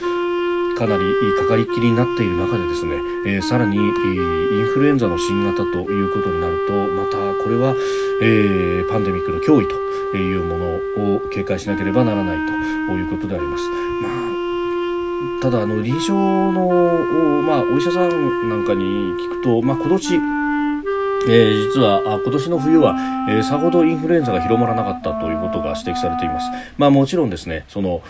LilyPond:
\new Staff \with { instrumentName = "clarinet" } { \time 4/4 \tempo 4 = 72 f'4 g'4 f'2 | dis'8 f'8 g'4 f'4 g'4~ | g'1~ | g'2 dis'2 |
f'2. e'4 | f'2.~ f'8 e'8 | d'4 g'2 c'4~ | c'4 b4 a4 b4 | }